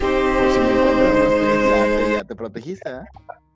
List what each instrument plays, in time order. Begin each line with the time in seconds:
0.00 cello C4, viola D#4, violin G4 C5
1.10 cello G#3, violin C5